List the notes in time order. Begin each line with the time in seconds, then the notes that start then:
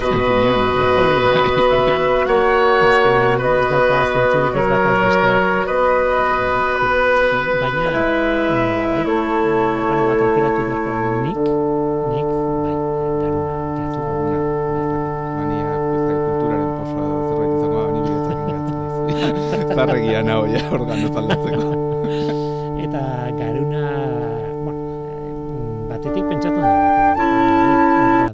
0.00 B2 F#4 B4 D#5
1.14 B3
1.69 E5
2.25 A#3 C#5 F#5
3.37 B3 B4 D#5
4.53 F#3 A#4 C#5
5.66 B3 B4 D#5
6.75 B4
7.91 G#3 E4 E5
9.05 A3 A4 C#5
11.30 D3 D4 F#5
26.03 D4
26.61 G5
27.14 C#4 E4 A5